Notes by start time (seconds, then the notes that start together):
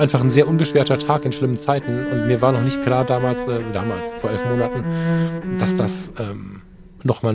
0.00 D3
1.82 D4
2.39 C#4
2.99 B3
3.61 A#3
4.21 B3
4.81 E3
5.42 F#3